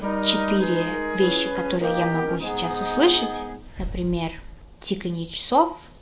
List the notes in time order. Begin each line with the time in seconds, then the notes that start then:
0.00 G3 D#4 A#4 D#5
0.58 G#3 G#4 B4
0.90 A#4
1.18 C#3 E4 B4
1.50 C#4
1.78 D#3 A#3 G4 A#4
2.10 B3
2.25 C#4
2.38 G#2 B3 D#4 G#4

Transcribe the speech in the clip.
четыре вещи, которые я могу сейчас услышать. Например, тиканье часов,